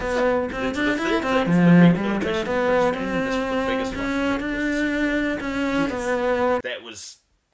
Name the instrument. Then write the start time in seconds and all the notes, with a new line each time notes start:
cello
0.00 B3
0.51 C4
0.75 D4
0.98 E4
1.22 C4
1.46 F3
1.96 G3
2.23 A3
2.46 B3
2.94 C4
3.95 C#4
4.39 D4
5.40 C#4
5.89 B3